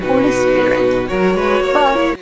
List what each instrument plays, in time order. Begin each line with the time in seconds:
0.00 cello B2, viola D#4, violin F#4 B4
1.07 cello F#3, viola F#4, violin A#4 C#5
1.34 cello G#3, violin B4
1.60 cello A#3, violin C#5
1.93 viola E4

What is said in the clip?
Holy Spirit. But